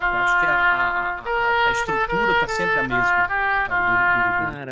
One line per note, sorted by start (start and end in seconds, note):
0.00 1.21 F4
1.25 1.86 A#4
1.86 2.07 A4
2.08 2.47 A#4
2.47 2.88 A4
2.89 3.28 F4
3.28 3.69 G4
3.69 4.51 F4